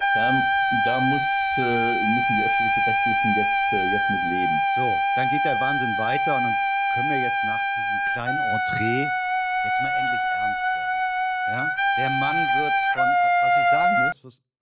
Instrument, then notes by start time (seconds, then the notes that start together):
trumpet
0.00 G5
8.24 F#5
11.77 G5
12.96 F5